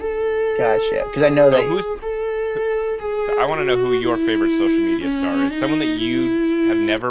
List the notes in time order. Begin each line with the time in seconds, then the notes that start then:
0.00 A4
0.99 G#4
2.01 A4
3.00 G#4
3.54 F#4
4.02 E4
5.00 C#4
5.50 D#4
5.99 E4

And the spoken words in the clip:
Gotcha. Because I know so that who's who, so i want to know who your favorite social media star is someone that you have never